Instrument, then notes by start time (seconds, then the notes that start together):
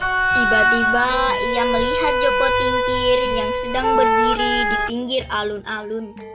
oboe
0.00 F#4
1.09 B4
3.82 A4
4.36 G#4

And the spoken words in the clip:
Tiba-tiba ia melihat Joko Tingkir yang sedang berdiri di pinggir alun-alun,